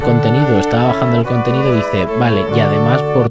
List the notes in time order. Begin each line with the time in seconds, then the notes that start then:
0.00 D3 D4 A4 F#5
0.43 D4
0.82 C#4 E4 E5
1.23 B3 F#4 B4 D5
1.45 A3
1.65 G#3 E4
2.06 A3 A4 C#5
2.48 D3 F#4 D5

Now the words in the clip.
contenido, estaba bajando el contenido, dice, vale, y además por